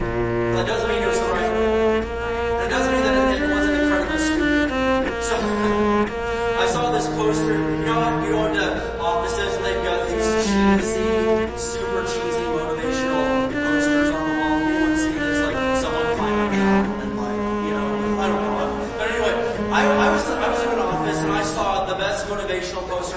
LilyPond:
\new Staff \with { instrumentName = "cello" } { \time 4/4 \tempo 4 = 89 ais,4 ais4 a4 ais4 | c'4 d'4 dis'8 d'8 c'8 ais8 | gis4 ais4 dis2~ | dis4 ais2 a8 g8 |
a4 ais2 c'4 | d'4 dis'4. d'8 c'8 ais8 | gis8 g8 gis2. | ais4 gis4 ais4 dis4 | }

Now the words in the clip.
but that doesn't mean it was the right way. And it doesn't mean that it, it wasn't incredibly stupid. So, I saw this poster, you know, you go into offices and they've got these cheesy, super cheesy motivational posters on the wall. Anyone see this? Like someone climbing a mountain and like, you know, I don't know. But anyway, I, I was I was in an office and I saw the best motivational poster